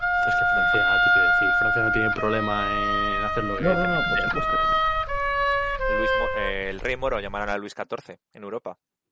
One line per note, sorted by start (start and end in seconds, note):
0.00 2.16 F5
2.16 3.61 D#5
3.62 4.34 F5
4.34 5.06 D#5
5.07 5.78 C#5
5.78 6.51 C5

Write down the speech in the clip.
Es que Francia, te quiero decir, Francia no tiene problema en hacer lo que No, no, no, por supuesto. Luis, eh, el rey moro llamarán a Luis XIV en Europa.